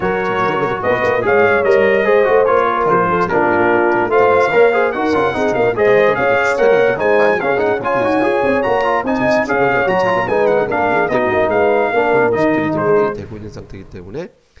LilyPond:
<<
  \new Staff \with { instrumentName = "trumpet" } { \time 4/4 \tempo 4 = 146 cis''2 dis''4 f''4 | dis''2 cis''4 c''4 | ais'2 f''2 | fis''4. f''8 dis''4 f''4 |
fis''4 gis''4 f''8 fis''8 gis''4~ | gis''4 ais''4 gis''4 f''4 | ais''4 gis''8 fis''8 f''4 dis''4 | f''2 dis''4 c''4 | }
  \new Staff \with { instrumentName = "horn" } { \time 4/4 ais'2 b'4 cis''4~ | cis''4 c''4. ais'4 a'8 | f'2 c''4 cis''8 c''8 | ais'4 gis'8 ais'8 c''4 cis''4~ |
cis''4 c''4 gis'4 cis''4~ | cis''2 dis''4 cis''4~ | cis''4 b'4 ais'8 gis'8 fis'4 | b'4 ais'2 gis'4 | }
  \new Staff \with { instrumentName = "trombone" } { \time 4/4 fis'2. gis'4 | ais'4 gis'8 fis'8 f'2 | d'2 f'4 ais'8 gis'8 | fis'8 f'8 dis'4 gis'2 |
ais'4 dis'4 cis'8 dis'8 f'8 fis'8 | gis'4 fis'8 f'8 dis'4 gis'4 | fis'8 f'8 dis'4 d'4 dis'4~ | dis'4 d'4 dis'2 | }
  \new Staff \with { instrumentName = "tuba" } { \time 4/4 fis2 b8 ais8 gis4 | g4 gis8 a8 ais4 f4 | ais2 a4 ais4 | dis'8 cis'8 c'8 ais8 gis4 cis'4 |
ais4 gis4 cis'4. dis'8 | f'8 c'8 ais4 c'4 cis'4 | fis4 gis4 ais4 b8 ais8 | gis4 ais4 dis4 gis4 | }
>>